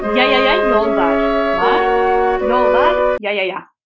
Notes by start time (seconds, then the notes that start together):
0.00 G#3 G#4 C5 D#5
0.79 C#4 C#5 E5
1.59 A#3 F#4 F#5
2.39 B3 B4 D5